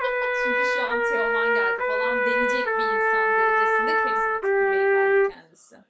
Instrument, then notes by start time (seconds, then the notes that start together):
trumpet
0.00 B4
0.90 A#4
1.79 B4
2.66 A4
4.43 G4